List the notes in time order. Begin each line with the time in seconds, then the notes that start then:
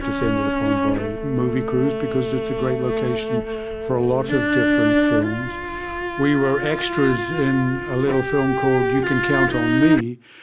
0.00 C#4
0.97 A3
4.29 D4
5.23 F4
8.11 G4
9.02 F4
9.51 D#4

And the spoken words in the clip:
descended upon by movie crews because it's a great location for a lot of different films. We were extras in a little film called You Can Count on Me,